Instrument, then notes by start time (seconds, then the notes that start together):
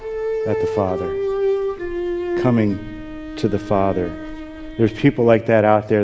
viola
0.00 A4
0.87 G4
1.77 F4
2.67 D#4